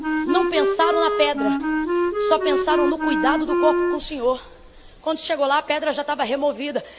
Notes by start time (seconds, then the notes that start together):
0.00 D#4
0.25 F4
0.52 G4
0.76 G#4
1.33 C#4
1.59 D#4
1.85 F4
2.12 G#4
2.38 F#4
2.66 F4
2.96 D#4
3.45 F4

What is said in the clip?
Não pensaram na pedra só pensaram no cuidado do corpo com o Senhor. Quando chegou lá, a pedra já estava removida.